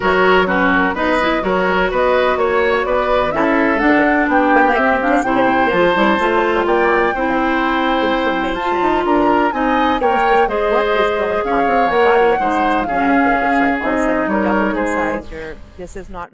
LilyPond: <<
  \new Staff \with { instrumentName = "flute" } { \time 4/4 \tempo 4 = 126 cis''4 b'8 ais'8 dis''4 cis''4 | dis''4 cis''4 d''4 e''4 | fis''4 g''4 e''8 f''8 g''4 | a''2 g''2~ |
g''2 a''4 ais''4 | gis''4 g''4 dis''2 | f''4 fis''2 f''4~ | f''4 dis''4 cis''4 c''4 | }
  \new Staff \with { instrumentName = "oboe" } { \time 4/4 ais'4 fis'4 b'4 ais'4 | b'4 cis''4 b'4 a'4~ | a'4 g'2 c''4~ | c''2 d''4 c''4~ |
c''2. ais'4 | dis''4 cis''4 c''2 | cis''2 c''4 gis'4~ | gis'2 ais'4 gis'4 | }
  \new Staff \with { instrumentName = "clarinet" } { \time 4/4 fis'4 cis'4 dis'8 e'8 fis'4~ | fis'2. e'4 | d'2 c'8 d'8 e'4 | f'8 e'8 f'2 e'4~ |
e'2 f'2 | dis'4 ais'4 gis'2~ | gis'4 ais'4 dis'4 cis'4~ | cis'4 dis'2. | }
  \new Staff \with { instrumentName = "bassoon" } { \time 4/4 fis2 b4 fis4 | b4 ais4 b4 cis'4 | d'4 b4 c'4 c4 | f8 g8 a4 ais4 c'4~ |
c'2 f'8 dis'8 d'4 | c'4 ais4 gis2 | cis'8 c'8 ais4 gis4 cis'4~ | cis'4 c'4 g4 gis4 | }
>>